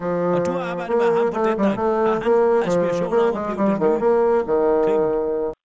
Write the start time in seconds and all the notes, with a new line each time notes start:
0.00 F3
0.87 A#3
1.33 A3
1.57 G3
1.75 A3
2.23 A#3
2.64 F3
3.10 A#3
3.33 G#3
3.56 G3
3.78 D#3
3.99 A#3
4.46 D#3